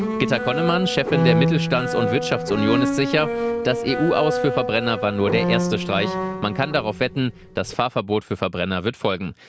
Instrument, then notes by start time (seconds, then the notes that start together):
double bass
0.00 A3
0.36 B3
1.10 E3
1.78 B3
2.51 C#4
3.18 A#3
3.86 B3
5.30 F3
6.00 F#3